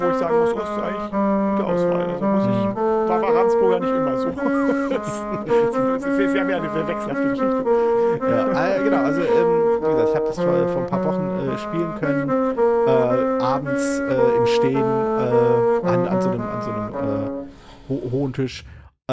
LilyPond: \new Staff \with { instrumentName = "bassoon" } { \time 4/4 \tempo 4 = 110 c'8 ais8 gis4 g4 f4 | g4 a4 ais4 c'4 | cis'4 gis4 ais8 c'8 cis'4 | gis4 cis'8 c'8 ais4 c'4 |
cis'4 ais4 dis4 f4 | fis4 gis4 cis'8 c'8 ais4 | c'4 cis'4 ais4 a4 | ais4 f8 fis8 gis4 cis4 | }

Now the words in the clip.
wo ich sagen muss, oh, ist eigentlich gute Auswahl. Also muss ich mhm war bei Ravensburger nicht immer so. es ist ja eine wechselhafte Geschichte. Ja, äh, genau. Also, ähm, wie gesagt, ich habe das vor, vor ein paar Wochen äh, spielen können. Äh, abends äh, im Stehen äh, an, an so einem, an so einem ho hohen Tisch.